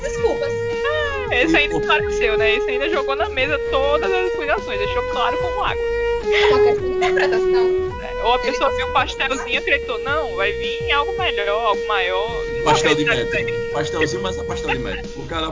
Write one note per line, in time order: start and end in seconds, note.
0.00 1.11 A#4
1.11 3.37 G#4
3.41 4.52 A#4
4.52 5.66 B4
5.68 6.21 A#4
6.21 6.78 G#4
6.79 7.89 F#4
7.89 9.03 B4
9.06 15.28 A#4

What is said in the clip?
desculpas. Esse ainda esclareceu, né? Esse ainda jogou na mesa todas as explicações, deixou claro como água. É uma questão de interpretação. É, Ou a Ele pessoa viu o pastelzinho e acreditou, não, vai vir algo melhor, algo maior. Pastel de metro. Pastelzinho, mas é pastel de metro. O cara